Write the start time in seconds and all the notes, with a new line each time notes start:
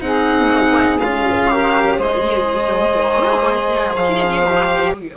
0.00 C4 D#4 G#4 F#5
0.99 C#4 F4 F5
1.50 G4 A#4
1.97 G#3 G#4 C5 D#5
3.95 F3 F5
4.45 G4